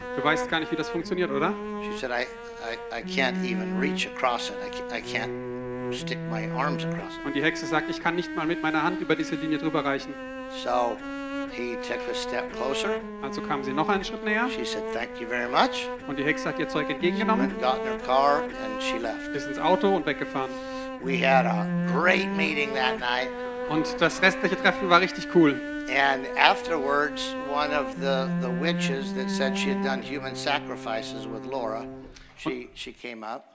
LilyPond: \new Staff \with { instrumentName = "cello" } { \time 4/4 \tempo 4 = 60 b8 ais8 gis4 ais4 fis4 | b4 b,4 e4 e'4 | dis'4 cis'4 c'4 cis'8 b8~ | b8 a8 gis4 a4 b4 |
c'4 g8 a8 b8 c'8 d'4 | c'4 f4 g8 a8 b4 | c'4 d'4 b4 c'4 | f4 g4 c2 | }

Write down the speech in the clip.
Du weißt gar nicht, wie das funktioniert, oder? She said, I, I, I can't even reach across it. I, I can't stick my arms across it. Und die Hexe sagt, ich kann nicht mal mit meiner Hand über diese Linie drüber reichen. So he took a step closer. Also kam sie noch einen Schritt näher She said, Thank you very much. und die Hexe hat ihr Zeug She went entgegengenommen, and got in her car and she left. ist ins Auto und weggefahren. We had a great meeting that night. Und das restliche Treffen war richtig cool. And afterwards, one of the, the witches that said she had done human sacrifices with Laura, she, she came up.